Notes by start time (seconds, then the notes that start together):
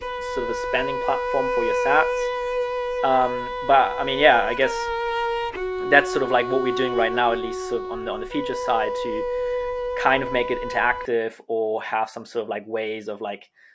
0.01 B4
4.60 A#4
5.56 F#4
8.29 B4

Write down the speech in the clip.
sort of a spending platform for your Sats. Um, but I mean, yeah, I guess that's sort of like what we're doing right now, at least sort of on the on the feature side to kind of make it interactive or have some sort of like ways of like